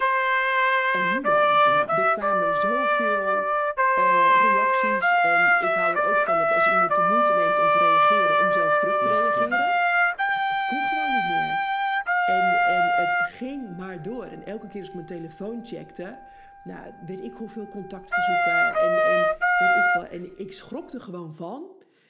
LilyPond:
\new Staff \with { instrumentName = "trumpet" } { \time 4/4 \tempo 4 = 96 c''2 d''4 e''8 d''8~ | d''2 c''2 | f''4 e''8 d''8 e''4 d''4~ | d''2.~ d''16 f''8.~ |
f''16 g''2. f''8.~ | f''4~ f''16 g''2~ g''8.~ | g''1~ | g''4 f''4 dis''4 f''4 | }